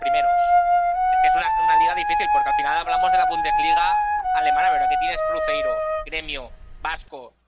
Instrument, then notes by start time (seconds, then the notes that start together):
flute
0.00 F5
0.93 F#5
1.42 A5
1.89 G#5
2.84 F#5
3.30 G#5
4.21 F#5
5.13 D#5